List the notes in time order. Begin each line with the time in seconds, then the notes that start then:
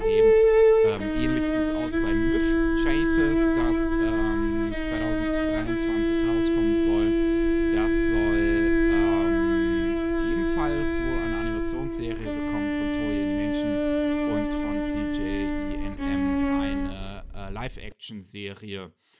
0.00 A4
1.00 D#4
1.91 E4
4.71 D#4
5.66 E4
12.23 D4
15.97 C#4